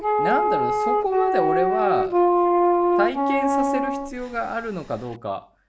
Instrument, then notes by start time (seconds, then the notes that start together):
saxophone
0.00 G#4
1.07 F#4
2.08 F4
3.10 C#4